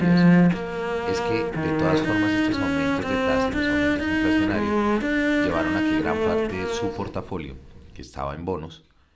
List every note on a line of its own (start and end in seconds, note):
0.00 0.50 F3
0.53 1.53 A#3
1.55 2.04 D#3
2.04 2.52 D#4
2.52 3.02 C#4
3.02 3.52 C4
3.52 3.99 D4
3.99 4.49 D#4
4.52 5.01 G#3
5.01 5.51 D4
5.52 6.02 D#4
6.02 6.50 A3
6.50 7.00 A#3